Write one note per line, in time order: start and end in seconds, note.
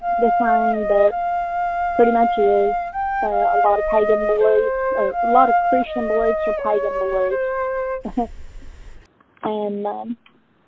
0.00 0.73 F5
0.73 1.09 D#5
1.10 2.92 F5
2.92 3.29 G5
3.30 3.65 F5
3.65 4.38 D#5
4.39 5.11 C5
5.11 5.84 F5
5.85 6.57 D#5
6.57 7.30 C#5
7.30 8.03 C5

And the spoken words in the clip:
the same, but pretty much is. Uh, a lot of pagan beliefs, or a lot of Christian beliefs, are pagan beliefs, and um,